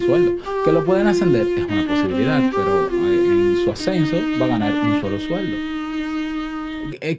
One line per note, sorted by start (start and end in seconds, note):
0.00 0.40 F4
0.44 0.86 G4
0.86 1.68 F4
1.68 1.86 D#4
1.86 2.07 D4
2.10 2.52 C4
2.52 2.89 G4
2.89 3.73 F4
3.79 4.60 D#4
4.60 5.02 D4
5.04 6.92 D#4